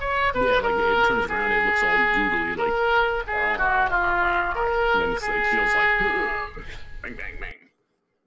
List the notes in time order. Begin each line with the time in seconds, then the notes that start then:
0.00 C#5
0.34 B4
0.62 A#4
1.28 G#4
2.58 A#4
3.26 G#4
3.58 F#4
3.90 F4
4.54 A#4
5.21 G#4